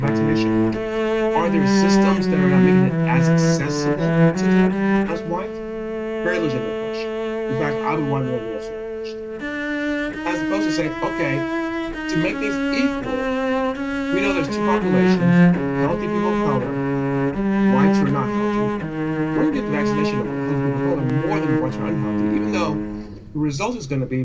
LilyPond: \new Staff \with { instrumentName = "cello" } { \time 4/4 \tempo 4 = 83 a,4 a4 g4 fis4 | e4 d8 e8 fis8 g8 a4~ | a1~ | a4 d'4 dis'4 e'4~ |
e'8 dis'8 cis'4 c'4 cis'4 | gis8 fis8 f8 cis8 gis4 cis4 | g4 gis4 dis4 gis4 | cis4 dis4 gis,2 | }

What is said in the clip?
vaccination? Are there systems that are not making it as accessible to them as white? Very legitimate question. In fact, I would want to know the answer to that question. As opposed to saying, okay, to make things equal, we know there's two populations: healthy people of color, whites who are not healthy we're going to get the vaccination of healthy people of color more than whites who are unhealthy, even though the result is going to be